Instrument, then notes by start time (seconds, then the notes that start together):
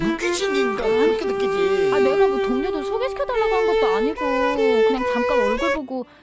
violin
0.00 E4
0.20 F4
0.39 G4
0.82 A4
1.21 G4
3.32 A4
4.16 B4
4.56 A4
4.97 B4
5.57 C#5